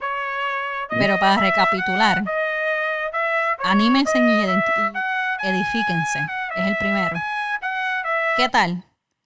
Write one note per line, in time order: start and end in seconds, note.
0.00 0.89 C#5
0.89 1.34 D#5
1.36 1.77 E5
1.77 2.22 F#5
2.25 3.12 D#5
3.12 3.57 E5
3.58 4.03 C#5
4.05 4.47 D#5
4.47 4.91 E5
4.94 5.38 F#5
5.38 6.28 G#5
6.28 6.50 F#5
6.50 7.14 E5
7.14 7.59 G#5
7.61 8.04 F#5
8.04 8.48 E5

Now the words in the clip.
Pero para recapitular, anímense y, y edifíquense, es el primero. ¿Qué tal